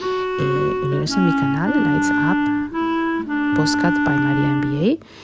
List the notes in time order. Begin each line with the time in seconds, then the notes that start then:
0.00 F#4
1.07 C#4
1.62 D4
2.70 E4
3.25 D4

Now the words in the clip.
eh, uniros en mi canal, Lights Up, Postcat by María MBA.